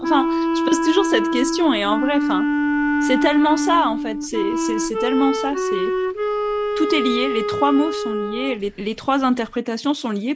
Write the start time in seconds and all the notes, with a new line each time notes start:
0.00 E4
1.83 D4
4.31 E4
4.91 A4
5.51 F#4
6.14 G#4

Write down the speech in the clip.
Enfin, je pose toujours cette question et en vrai, enfin, c'est tellement ça en fait. C'est c'est tellement ça. C'est tout est lié. Les trois mots sont liés. Les, les trois interprétations sont liées.